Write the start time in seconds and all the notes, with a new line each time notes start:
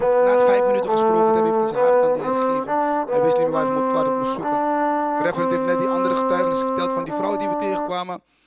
0.00 B3
0.86 A3
1.74 B3
2.23 C4
2.66 D4
3.07 B3
3.51 C4
4.43 D4
5.33 C4
7.07 D4